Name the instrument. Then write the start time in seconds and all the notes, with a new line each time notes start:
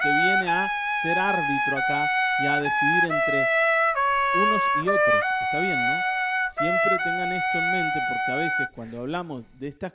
trumpet
0.00 F#5
0.45 G#5
1.75 F#5
2.63 G#5
3.09 E5
3.94 C#5
4.86 D5
5.21 F#5
6.57 E5
6.98 F#5